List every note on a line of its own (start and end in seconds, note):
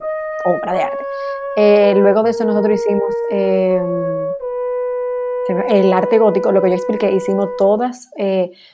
0.00 0.73 D#5
0.73 1.80 C#5
1.80 2.17 B4
2.22 3.67 A#4
3.67 4.40 C#5
4.40 7.87 B4